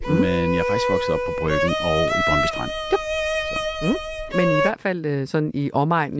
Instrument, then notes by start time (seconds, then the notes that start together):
violin
0.03 B4
1.48 C#5
1.68 D#5
2.09 E5
2.51 D#5
4.31 C#5